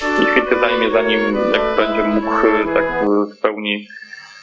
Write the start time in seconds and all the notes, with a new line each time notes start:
0.00 D4 F#4 A4 D5
0.45 B3 B4
0.87 A#3 C#5
1.31 B3 B4 D5
1.54 A3
1.75 G#3 E4 E5
2.20 A3 A4 C#5
2.62 E3 G#4 B4
2.87 B3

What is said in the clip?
i chwilkę zajmie, zanim jak będzie mógł tak w pełni